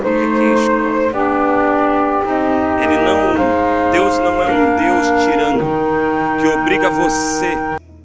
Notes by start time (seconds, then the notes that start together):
0.00 A3 D#4 C5
1.11 B3 D4 G4 D5
2.22 C4 D#4 D#5
2.79 A#3
3.35 G#3 C5 F5
4.44 A#3 D4 A#4
5.54 D#4 G5
5.61 D#3